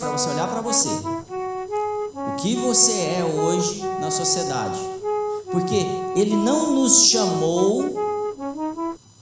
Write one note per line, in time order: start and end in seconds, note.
0.00 0.62 B3
0.62 0.83 C#4
0.83 1.01 D#4
1.01 1.21 E4
1.27 1.67 F#4
1.67 2.09 G#4
2.10 2.51 C#4
2.51 3.32 F#4
3.32 3.73 G#4
3.75 5.00 F#4
5.00 5.41 G#4
5.43 6.26 F#4
6.26 7.08 E4
7.08 7.50 F#4
7.50 7.71 E4
7.73 7.91 F#4
7.91 8.33 G#4
8.33 8.54 C#4
8.54 8.73 D#4
8.73 8.94 E4